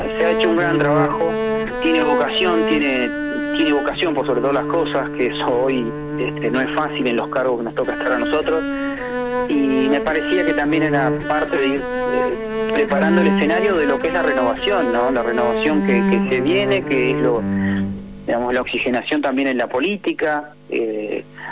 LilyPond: \new Staff \with { instrumentName = "cello" } { \time 4/4 \tempo 4 = 107 a4 d4 a4 b4 | a4 d'2 d4~ | d1~ | d2 d'4 cis'4 |
b4 a4 d'4 d4 | d'8 cis'8 b4 a4 g4 | a8 b8 c'4 b4 a4 | g4 c4 d4 g,4 | }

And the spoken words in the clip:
se ha hecho un gran trabajo, tiene vocación, tiene, tiene vocación por sobre todas las cosas, que eso hoy este, no es fácil en los cargos que nos toca estar a nosotros, y me parecía que también era parte de ir... Eh, preparando el escenario de lo que es la renovación, ¿no? La renovación que, que se viene, que es lo, digamos, la oxigenación también en la política, eh,